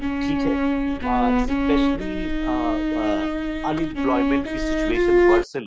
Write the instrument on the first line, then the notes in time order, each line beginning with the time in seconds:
viola
0.00 C#4
1.01 B3
1.48 C#4
1.99 D#4
3.95 C#4
4.45 D#4
4.94 F4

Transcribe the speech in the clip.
ठीक है? स्पेशली अनएम्प्लॉयमेंट की सिचुएशन वर्सन